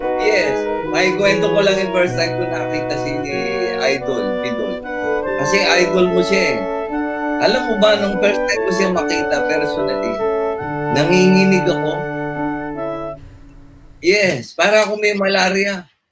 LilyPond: <<
  \new Staff \with { instrumentName = "clarinet" } { \time 4/4 \tempo 4 = 146 b'2. cis''4~ | cis''4 b'2. | cis''4.~ cis''16 d''2 fis''16~ | fis''8. a''4 e''2~ e''16~ |
e''8. fis''2.~ fis''16~ | fis''16 g''8 a''4 fis''2 e''16~ | e''4.~ e''16 fis''2~ fis''16~ | fis''2. e''4 | }
  \new Staff \with { instrumentName = "flute" } { \time 4/4 fis'4 gis'8 ais'8 b'2 | ais'4 fis'2.~ | fis'2.~ fis'8. b'16~ | b'8. c''4 b'4 a'4~ a'16~ |
a'2.~ a'8. b'16~ | b'8. cis''4 a'4 b'4~ b'16~ | b'8. a'2.~ a'16~ | a'1 | }
  \new Staff \with { instrumentName = "horn" } { \time 4/4 dis'2 fis'4 gis'4 | fis'8 e'8 dis'2. | ais4.~ ais16 b2 d'16~ | d'2~ d'8. cis'4~ cis'16~ |
cis'8. d'2 cis'4 d'16~ | d'8. e'4 d'2~ d'16~ | d'8. cis'4 d'2~ d'16~ | d'2. e'4 | }
  \new Staff \with { instrumentName = "tuba" } { \time 4/4 b8 ais8 gis4 dis4 e4 | fis4 b,2. | fis4.~ fis16 b2~ b16~ | b16 a8 g8 fis8 g4 a4~ a16~ |
a8. d'2 cis'4 b16~ | b8. a4 d'8 cis'8 b8 a8 g16~ | g8. a4 d2~ d16~ | d2 d'4 cis'4 | }
>>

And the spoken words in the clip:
Yes. May kwento ko lang yung first time ko nakita si Idol, Pidol. Kasi idol mo siya eh. Alam mo ba, nung first time ko siya makita personally, nanginginig ako. Yes, para ako may malaria.